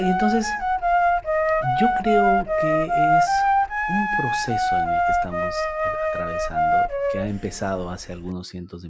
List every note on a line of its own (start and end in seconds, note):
0.00 0.41 F#5
0.41 0.59 G#5
0.59 0.79 F#5
0.80 1.21 F5
1.24 1.61 D#5
1.61 2.02 F#5
2.03 2.44 F5
2.46 2.87 D#5
2.87 3.26 F5
3.26 3.66 G5
3.69 4.47 G#5
4.47 4.85 F#5
4.85 5.26 F5
5.29 6.51 D#5
6.51 6.89 F5
6.89 7.29 C#5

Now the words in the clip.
Y entonces, yo creo que es un proceso en el que estamos eh, atravesando, que ha empezado hace algunos cientos de